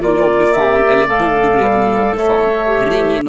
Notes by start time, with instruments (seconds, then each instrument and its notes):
0.00 bassoon A#3, clarinet F4, oboe D5, flute D5
0.53 clarinet G4, flute E5
1.06 bassoon A3, clarinet A4, flute F5
1.59 bassoon G3
2.15 bassoon A3, oboe C#5, flute E5
2.66 clarinet G4